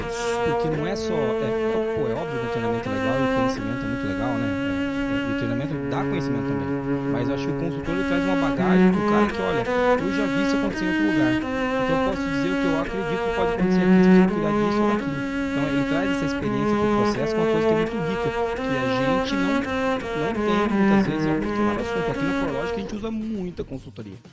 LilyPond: \new Staff \with { instrumentName = "cello" } { \time 4/4 \tempo 4 = 84 ais4 a2 ais4 | c'4 cis'2. | cis2. cis'4 | fis8 gis8 ais8 b8 cis'4 dis'4 |
c'4 cis'4 ais4 fis4 | gis4 cis'2 gis4 | a4 ais4 c'4 cis'8 c'8 | ais8 gis8 g8 dis8 gis8 ais8 cis'8 ais8 | }